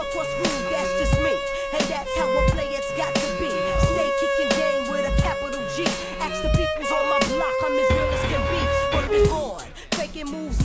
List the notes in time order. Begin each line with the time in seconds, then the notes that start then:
0.00 C#5
2.04 C5
2.55 C#5
6.28 D#5
6.81 C#5
7.28 C5
8.31 C#5
9.07 G#4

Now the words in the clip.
across rude, that's just me. And that's how a play it's got to be. Stay kicking game with a capital G. Ask the peoples on my block, I'm as real as can be. Word is on, faking moves